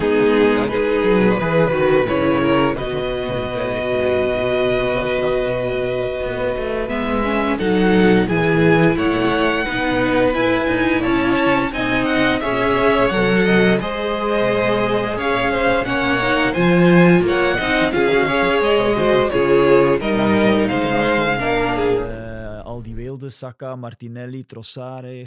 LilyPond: <<
  \new Staff \with { instrumentName = "violin" } { \time 4/4 \tempo 4 = 87 gis'4 b'2 cis''4 | dis''1~ | dis''2 e''4 fis''4 | gis''4 fis''2 gis''4 |
a''4 gis''8 fis''8 e''4 fis''4 | dis''2 f''4 fis''4 | gis''4 fis''4 f''4 dis''4 | cis''4 dis''4 f''2 | }
  \new Staff \with { instrumentName = "violin" } { \time 4/4 dis'4 gis'4 b'4. ais'8 | b'1~ | b'2. a'4 | gis'4 cis''4 b'2 |
cis''4 dis''4 cis''4. dis''8 | c''2 cis''8 c''8 cis''4 | c''4 cis''8 dis''8 gis'8 cis''4 c''8 | gis'4 ais'4 c''4 ais'8 gis'8 | }
  \new Staff \with { instrumentName = "viola" } { \time 4/4 b4 dis'4 gis'8 fis'8 e'4 | fis'1~ | fis'2 b8 cis'8 dis'4 | e'2 dis'4 e'4~ |
e'4 dis'4 gis'4 a'4 | gis'2. cis'8 dis'8 | f'4. dis'8 f'16 fis'16 gis'4 fis'8 | f'4 dis'2 d'4 | }
  \new Staff \with { instrumentName = "cello" } { \time 4/4 gis4. fis8 e8 dis8 cis4 | b,1~ | b,4 b8 a8 gis4 fis4 | e4 a4 b4 e'8 dis'8 |
cis'4 c'4 cis'4 fis4 | gis2 cis'4 ais4 | f4 ais8 c'8 cis'4 gis4 | cis4 g4 gis4 ais4 | }
>>